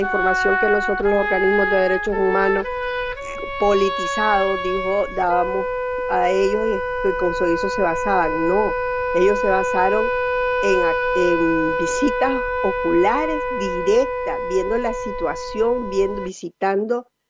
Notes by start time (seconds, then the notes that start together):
0.00 F#4
1.03 G#4
2.11 A4
2.63 B4
3.15 C#5
5.28 B4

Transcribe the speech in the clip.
información que nosotros los organismos de derechos humanos politizados, dijo, dábamos a ellos y con eso se basaban. No, ellos se basaron en, visitas oculares directas, viendo la situación, viendo, visitando